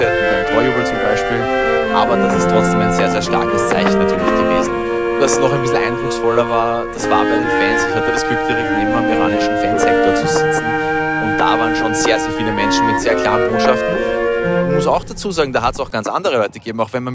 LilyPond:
<<
  \new Staff \with { instrumentName = "flute" } { \time 4/4 \tempo 4 = 129 f''2. e''4 | f''2. d''4 | dis''2 cis''2~ | cis''2. gis''4~ |
gis''4 g''2. | f''2 g''2~ | g''2~ g''8 gis''8 ais''4 | dis''4 f''8 dis''8 cis''4 c''4 | }
  \new Staff \with { instrumentName = "clarinet" } { \time 4/4 c''4 d''2 c''4~ | c''8 ais'8 a'2 f'4 | g'4 f'2.~ | f'2. gis'4 |
ais'2. c''4~ | c''4 ais'2.~ | ais'1 | a'8 ais'8 c''4. ais'4 a'8 | }
  \new Staff \with { instrumentName = "cello" } { \time 4/4 a'2 g'2 | c'2. ais4~ | ais4 c'4 ais2~ | ais2. dis'4 |
f'4 dis'2.~ | dis'4 d'4 dis'2~ | dis'2. f'4 | fis'4 f'2. | }
  \new Staff \with { instrumentName = "double bass" } { \time 4/4 f'8 e'8 d'8 c'8 b4 c'8 ais8 | a8 g8 f2 ais8 gis8 | g4 a4 ais2~ | ais2. c'4 |
d'4 dis'4. d'8 c'8 ais8 | gis4 ais4 dis2~ | dis2 dis'4 cis'4 | c'8 ais8 a4 ais4 f4 | }
>>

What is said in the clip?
hätten, beim Torjubel zum Beispiel. Aber das ist trotzdem ein sehr, sehr starkes Zeichen natürlich gewesen. Was noch ein bisschen eindrucksvoller war, das war bei den Fans. Ich hatte das Glück, direkt neben am iranischen Fansektor zu sitzen. Und da waren schon sehr, sehr viele Menschen mit sehr klaren Botschaften muss auch dazu sagen, da hat es auch ganz andere Leute gegeben, auch wenn man